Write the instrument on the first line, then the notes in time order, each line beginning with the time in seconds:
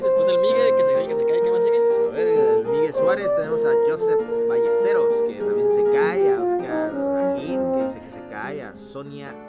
horn
0.00 C5
1.07 A#4
2.13 A4
2.65 A#4
2.93 C5
3.20 D5
3.48 A#4
3.98 A4
4.28 A#4
5.37 G#4
6.12 G4
6.37 F4
6.68 D#4
6.90 C#4
7.45 C4